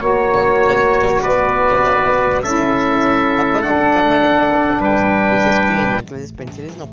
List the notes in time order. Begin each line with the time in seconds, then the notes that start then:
0.00 A#3 F#4 C#5
1.21 B3 B4 D5
2.42 C#4 E4 A4 E5
3.61 D4 F#5
4.79 G3 B4 G5